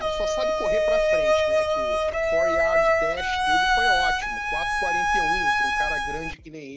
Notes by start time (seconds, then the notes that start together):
0.00 D#5
2.12 E5
3.16 F#5
4.22 G#5